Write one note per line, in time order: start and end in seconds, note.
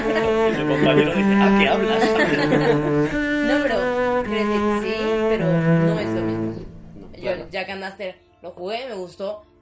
0.00 0.53 A3
0.53 1.10 D3
1.13 1.67 G3
1.67 2.24 A3
2.26 3.10 D3
3.10 3.67 D4
3.67 4.24 B3
4.25 4.82 G#3
4.82 5.39 A3
5.39 5.96 E3
5.99 6.56 A2